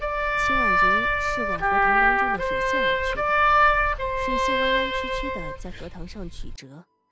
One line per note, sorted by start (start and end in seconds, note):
0.00 1.58 D5
1.59 2.38 G4
2.38 3.15 C5
3.15 3.94 D5
3.98 5.56 C5